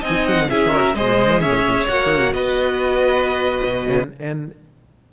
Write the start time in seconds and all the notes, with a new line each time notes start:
0.00 C4 D#4 D#5 G#5
0.26 F#5
0.49 C#4 E4 G#4 E5
0.71 F#4 A#4
0.94 G#3 G#4 C5 D#5
1.40 C#4 C#5 E5
1.87 A#3 F#4 F#5
2.33 B3 B4 D#5
3.64 B2